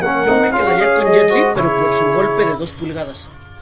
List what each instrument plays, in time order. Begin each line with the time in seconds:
0.00 tuba A#3, trombone C#4, horn A#4, trumpet F#5
0.27 tuba C4, trombone D#4
0.52 tuba C#4, trombone F4, horn G#4, trumpet F5
0.65 trombone F#4
0.78 trombone G#4, horn C#5
1.04 tuba G#3, trumpet D#5
1.29 trombone F#4, horn C5
1.55 tuba C#3, trombone E4, horn G#4, trumpet C#5